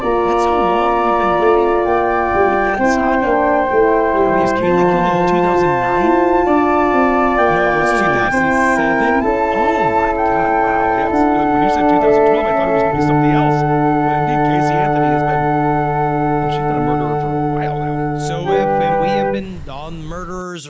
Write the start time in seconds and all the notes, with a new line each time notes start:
0.00 A#3 F4 D5 A#5
1.39 A3
1.83 A#3 G5
2.34 G3
2.78 C4 E4 C5
3.22 A#3 D4
3.70 A3 E4
4.13 G3
4.60 F3 F4 A5
5.53 F4
5.99 E4
6.45 D4 D5
6.92 C4
7.36 A#3 G5
8.31 C4 E4 C5
8.76 A#4
9.20 C#4 A4 A5
10.17 G5
11.09 D4 F#5
11.55 D4
11.98 A3 E5
12.47 C#4
12.92 D3 D4 F#5
18.43 G3 G4 B4